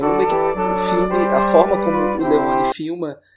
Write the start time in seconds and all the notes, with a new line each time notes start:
0.00 D3 F#4 A4 D5
0.27 E3 G4
0.54 F#3 D4 A4
1.07 G3 G4 C5
1.64 B4
1.89 F4
2.19 C3 E4 G4 C5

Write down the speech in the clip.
Uma é que o filme a forma como o Leone filma